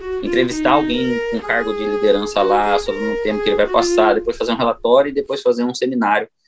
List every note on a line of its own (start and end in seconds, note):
0.00 0.23 F#4
0.25 0.49 F4
0.50 0.94 D#4
0.94 1.40 A#4
1.41 2.35 G#4
2.37 2.61 F#4
2.62 2.85 G#4
2.86 3.28 A#4
3.28 3.63 G#4
3.66 3.77 F#4
3.78 4.24 F4